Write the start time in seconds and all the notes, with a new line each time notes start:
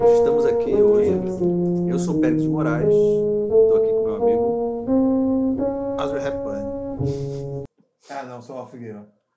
0.00 A#3
0.71 G#3
1.06 F#3
1.39 F3
2.09 D#3
2.79 G#3
3.49 A3
4.19 A#3
4.86 C4
5.58 C#4
6.99 C#3